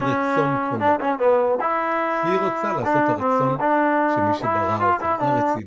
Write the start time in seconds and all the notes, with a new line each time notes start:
0.00 C#4
0.79 D4
1.00 C#4
1.19 B3
1.60 E4
2.84 D4
3.19 C4
3.59 D4
4.42 E4
4.80 F4
5.01 E4
5.19 D4